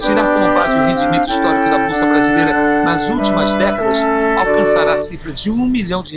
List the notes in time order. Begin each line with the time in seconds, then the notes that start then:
0.00 B3 D4 G4 D5
0.62 C4 E5
0.94 D4 F5
1.26 C#4 E4 A4 G5
1.89 D4 F#5
2.51 D3
3.16 G3 B4 E5
3.78 A3 C#4 A4
4.41 D3 F#4 D5